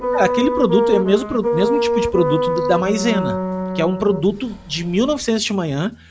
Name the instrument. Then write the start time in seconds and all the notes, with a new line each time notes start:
bassoon
0.00 B3
0.68 A#3
1.03 G#3
1.42 A#3
2.12 B3
2.83 F#3